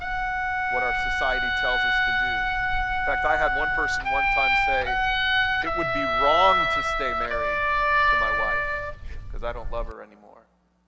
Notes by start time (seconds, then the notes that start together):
0.00 F#5
4.04 G5
4.85 F#5
5.65 E5
7.29 D5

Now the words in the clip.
what our society tells us to do. In fact, I had one person one time say, It would be wrong to stay married to my wife because I don't love her anymore.